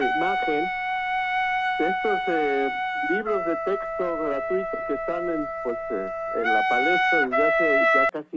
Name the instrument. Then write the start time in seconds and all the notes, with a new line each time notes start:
trumpet
0.00 F#5
3.24 E5
6.44 F#5
7.31 E5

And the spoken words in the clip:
imagen de estos eh, libros de texto gratuito que están en pues eh, en la palestra desde hace ya casi